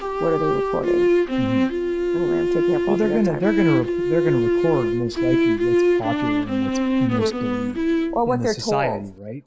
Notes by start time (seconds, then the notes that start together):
0.00 G4
0.83 F4
1.27 C4
1.69 F4
3.43 E4
3.83 F4
5.16 E4
5.58 F4
6.03 D4
6.47 C4
7.10 B3
7.19 A3
7.31 B3
7.75 E4